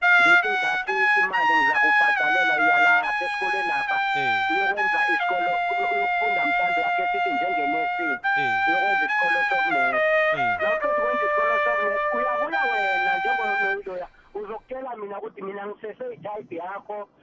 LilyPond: \new Staff \with { instrumentName = "trumpet" } { \time 4/4 \tempo 4 = 139 f''4 fis''4 gis''4 ais''4 | gis''4 fis''4 f''4 gis''4~ | gis''4 g''2 gis''4 | f''1~ |
f''2. g''4~ | g''4 gis''4 g''8 f''8 dis''4 | f''8 dis''8 d''2.~ | d''4 g''2. | }